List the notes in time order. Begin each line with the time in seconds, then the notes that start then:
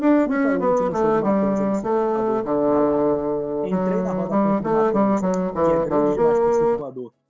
0.00 D4
0.28 C#4
0.59 B3
0.92 A3
1.22 G3
1.82 A3
2.44 D3
3.70 F#3
4.30 G3
4.63 A3
4.93 G3
5.20 F#3
5.54 E3
5.89 D3
6.16 A#3